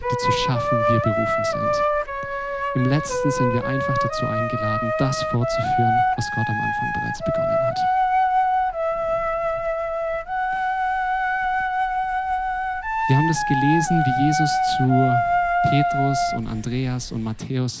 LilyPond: \new Staff \with { instrumentName = "flute" } { \time 4/4 \tempo 4 = 117 b'4 d''4 e''4 d''4 | cis''2 b'4 cis''4 | dis''2~ dis''8 e''8 fis''4 | gis''2 e''4 fis''4~ |
fis''4 e''2. | fis''1~ | fis''4 a''4 gis''4 fis''4~ | fis''4 f''2. | }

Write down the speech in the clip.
die zu schaffen wir berufen sind. Im letzten sind wir einfach dazu eingeladen, das fortzuführen, was Gott am Anfang bereits begonnen hat. Wir haben das gelesen, wie Jesus zu Petrus und Andreas und Matthäus